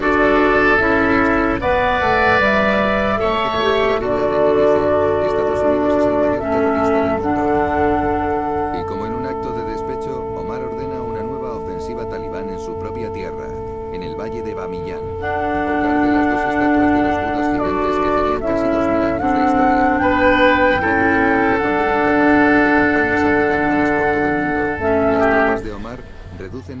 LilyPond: <<
  \new Staff \with { instrumentName = "flute" } { \time 4/4 \tempo 4 = 75 d''4 e''4 fis''4 e''4~ | e''4 d''2. | e''4 fis''2 e''4~ | e''1~ |
e''2. fis''4~ | fis''2 d''4 e''4 | fis''4 g''2 fis''4~ | fis''2. e''4 | }
  \new Staff \with { instrumentName = "oboe" } { \time 4/4 a'2 d''2 | cis''4 a'2.~ | a'1~ | a'1~ |
a'1~ | a'1~ | a'4 b'4 a'2~ | a'2.~ a'8 g'8 | }
  \new Staff \with { instrumentName = "clarinet" } { \time 4/4 fis'4 e'4 b'2 | a'8 g'8 fis'2. | cis'4 d'2 cis'4~ | cis'1~ |
cis'2. d'4~ | d'2 fis'4 e'4 | d'2 e'4 d'4~ | d'2. cis'4 | }
  \new Staff \with { instrumentName = "bassoon" } { \time 4/4 d'4 cis'4 b8 a8 g4 | a4 d2 d'4 | a4 d2 a4~ | a1~ |
a2. d'4~ | d'2. cis'4 | c'4 b4 cis'4 d'4~ | d'4 d2 a4 | }
>>